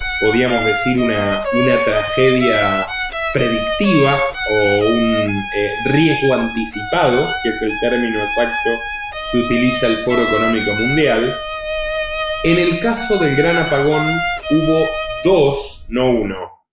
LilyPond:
\new Staff \with { instrumentName = "violin" } { \time 4/4 \tempo 4 = 125 fis''4 f''4 dis''4 cis''4 | dis''4 e''4 fis''8 e''8 dis''4 | cis''4 fis''4 dis''4 gis''4~ | gis''2 fis''2 |
gis''2. dis''4~ | dis''4 e''4 fis''4 dis''4~ | dis''2. fis''4~ | fis''4 f''4 dis''2 | }